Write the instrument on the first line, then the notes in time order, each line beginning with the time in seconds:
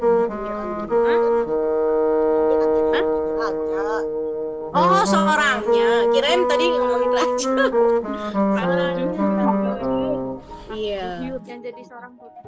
bassoon
0.00 A#3
0.28 G#3
0.88 A#3
1.45 D#3
4.73 F3
5.04 G3
5.32 G#3
5.64 A#3
6.24 B3
7.41 C4
7.71 A#3
8.02 G#3
8.32 G3
8.60 F3
9.16 G3
9.78 C3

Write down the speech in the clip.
Kim Yong Kan Dae Yong kan Kim Yong Dae kan jadi Hah? jadi raja. oh seorangnya kirain tadi ngomongin raja seorangnya iya Yang jadi seorang